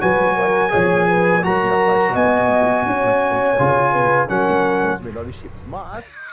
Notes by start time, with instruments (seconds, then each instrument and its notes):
0.00 tuba F#3, trombone F#4, horn B4, trumpet G#5
0.35 horn A#4
0.69 tuba F3, trombone G#4, horn C#5
1.07 horn B4
1.42 tuba F#3, trombone F#4, horn A#4, trumpet A#5
2.12 tuba B3, horn D#5, trumpet G#5
2.85 tuba C#4, horn C#5
3.58 tuba C#3, trombone F4
3.92 horn B4
4.27 tuba F#3, trombone C#4, horn A#4, trumpet F#5